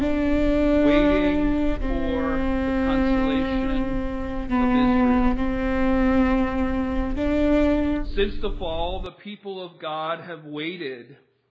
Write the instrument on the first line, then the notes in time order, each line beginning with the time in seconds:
viola
0.00 D4
1.80 C4
4.49 B3
5.36 C4
7.15 D4